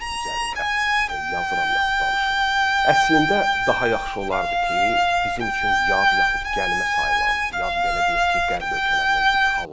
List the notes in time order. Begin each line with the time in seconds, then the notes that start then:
0.00 A#5
0.55 G#5
1.09 G5
4.31 F5
5.40 G5
6.44 G#5
7.52 F5
8.60 G5